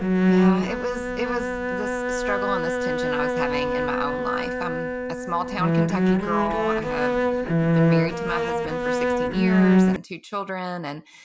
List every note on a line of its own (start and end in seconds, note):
0.00 0.62 F#3
0.66 5.58 B3
5.58 5.89 E3
5.92 6.20 F#3
6.20 6.51 G#3
6.51 6.82 A3
6.82 7.44 B3
7.49 8.09 E3
8.09 8.69 A#3
8.69 9.30 B3
9.33 9.94 F#3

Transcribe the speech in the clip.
Yeah, it was it was this struggle and this tension I was having in my own life. I'm a small town Kentucky girl. I have been married to my husband for 16 years and two children and